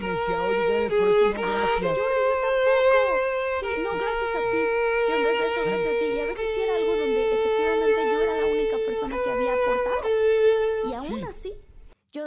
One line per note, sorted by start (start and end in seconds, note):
0.00 0.89 A#4
0.89 1.35 G#4
1.36 1.81 A#4
1.81 3.62 C5
3.62 6.35 A#4
6.36 9.09 A4
9.11 10.02 B4
10.02 10.93 A4